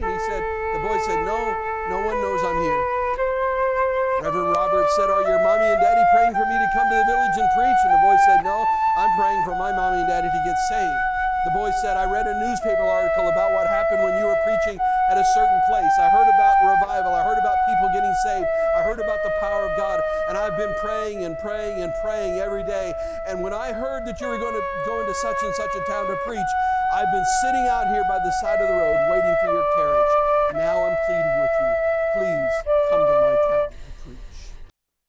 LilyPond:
\new Staff \with { instrumentName = "flute" } { \time 4/4 \tempo 4 = 57 a'2 b'4 c''4 | d''4 e''8 f''8 g''4 fis''8 g''8 | a''4 fis''2. | e''2 fis''4 g''4 |
fis''4. e''8 dis''2 | e''2. cis''4~ | cis''4 fis''2 e''4 | d''4 e''2 d''4 | }